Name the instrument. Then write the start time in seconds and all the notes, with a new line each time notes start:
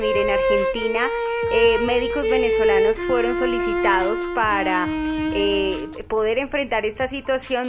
violin
0.00 C5
0.73 A#4
2.21 A4
2.96 F4
4.48 D#4